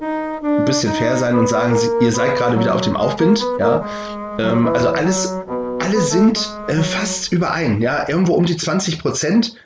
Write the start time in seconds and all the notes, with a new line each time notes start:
0.00 D#4
0.42 D4
0.84 D#4
1.29 B3
1.68 A#3
2.12 B3
2.54 F#3
2.97 G#3
3.17 A#3
3.38 B3
3.61 A#3
3.79 G#3
4.42 F#3
4.61 E3
5.03 F#3
5.46 B2
5.93 B3
6.09 A3
6.34 G#3
6.75 F#3